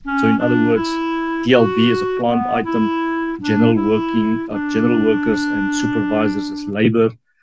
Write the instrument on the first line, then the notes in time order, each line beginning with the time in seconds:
clarinet
0.04 C#4
0.38 D4
0.75 E4
1.50 F#4
2.26 B3
2.62 E4
3.39 D4
3.74 E4
4.50 D4